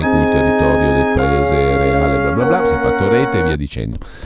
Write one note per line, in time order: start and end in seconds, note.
0.00 1.19 C4
0.00 1.18 D#4
0.00 2.38 G#4
0.00 1.18 G#5
1.18 2.37 C#4
1.18 3.55 C#4
1.18 2.35 F5
2.38 3.55 A#3
2.38 3.55 A#4
2.38 3.55 F#5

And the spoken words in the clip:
in cui il territorio del paese reale, bla bla bla, si è fatto rete e via dicendo.